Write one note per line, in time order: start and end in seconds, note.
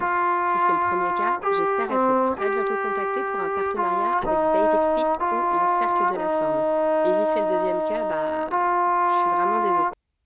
0.00 1.41 F4
1.42 1.89 G4
1.89 2.36 C4
2.37 3.76 G4
3.76 4.23 F4
4.25 5.19 D#4
5.19 6.14 F4
6.15 8.50 D#4
8.50 9.92 F4